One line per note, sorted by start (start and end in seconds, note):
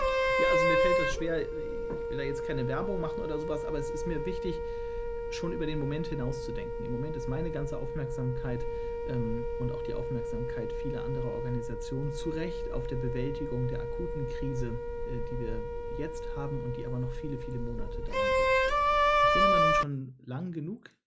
0.00 1.13 C5
1.16 18.13 A#4
18.13 18.69 C5
18.69 19.82 D5